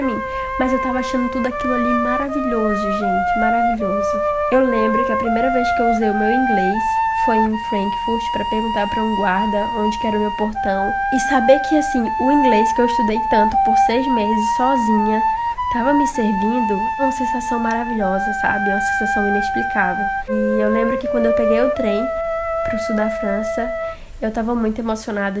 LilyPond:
\new Staff \with { instrumentName = "flute" } { \time 4/4 \tempo 4 = 80 c''2 d''4 dis''4 | f''4 d''4 c''4 f''4 | g''4 a''4 ais''2~ | ais''2 g''2 |
a''4 ais''8 a''8 g''8 ais''4. | a''8 ais''16 b''16 ais''8 a''2~ a''8 | g''2. c''4 | d''4 e''2. | }